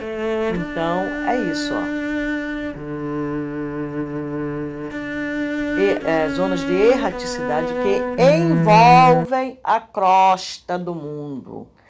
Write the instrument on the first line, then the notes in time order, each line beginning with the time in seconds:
cello
0.00 A3
0.56 D4
2.75 D3
4.90 D4
6.00 C#4
7.11 B3
8.17 E3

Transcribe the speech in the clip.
Então é isso, ó. E, é, zonas de erraticidade que envolvem a crosta do mundo